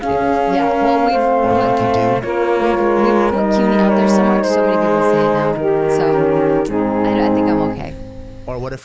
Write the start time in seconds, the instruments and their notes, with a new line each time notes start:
0.00 horn C#4, cello C#4, saxophone G#4, flute F5
0.57 saxophone A#4
1.11 cello A3, horn C4, saxophone C5
2.21 cello A#3, horn F4, saxophone A#4, flute C#5
2.78 cello G#3
3.33 cello G3, horn D#4, flute D#5
3.89 flute C#5
4.43 cello G#3, saxophone G#4, flute C5
5.56 cello D#3, saxophone G4, flute A#4
6.09 horn C#4
6.67 cello G#2, horn C4, saxophone D#4, flute G#4